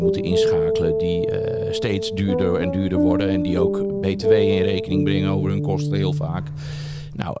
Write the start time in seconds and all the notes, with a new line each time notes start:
0.00 G3
0.29 A3
2.28 B3
2.60 C#4
2.93 D4
3.55 G3
4.22 A3
4.87 D3